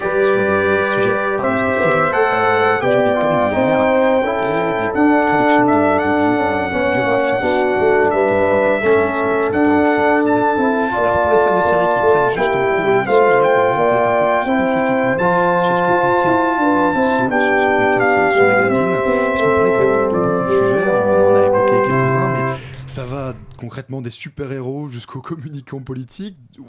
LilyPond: <<
  \new Staff \with { instrumentName = "trumpet" } { \time 4/4 \tempo 4 = 85 d''2 e''4 fis''4 | g''2. fis''4 | e''8 fis''2. e''8~ | e''4. fis''4 a''4.~ |
a''4. g''4 f''8 g''4~ | g''4. a''2~ a''8~ | a''8 g''4 f''4 e''4.~ | e''8 d''2 c''4. | }
  \new Staff \with { instrumentName = "horn" } { \time 4/4 b'2 c''2 | d''4 c''4 a'2~ | a'4. cis''4 fis'4 b'8~ | b'8 a'2. d''8~ |
d''4. g'4 c''4 d''8~ | d''8 c''2. b'8 | c''8 g'2. a'8~ | a'4 g'2. | }
  \new Staff \with { instrumentName = "trombone" } { \time 4/4 g'2. a'4 | g'8 f'8 dis'4 e'4 d'4~ | d'4. cis'4 d'4.~ | d'8 cis'4 d'4. e'8 f'8~ |
f'4. e'4 f'4.~ | f'8 e'4 f'2~ f'8 | e'8 d'4. b8 c'4.~ | c'4. b4. e'4 | }
  \new Staff \with { instrumentName = "tuba" } { \time 4/4 g2 c'8 b8 a4 | b4 c'4 cis'4 d'4~ | d'4 cis'8 b8 ais8 b8 a8 g8~ | g8 a4 d'4. c'8 ais8 |
a8 ais8 a8 ais8 g8 a4 ais8~ | ais8 c'4 f4 f'8 e'8 d'8 | c'8 b4. g8 c'8 b8 a8 | g8 f8 g2 c4 | }
>>